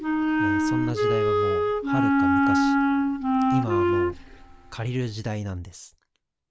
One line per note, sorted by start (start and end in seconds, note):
0.00 0.92 D#4
0.93 1.82 G#4
1.82 3.19 C#4
3.19 3.65 C4
3.66 4.11 F4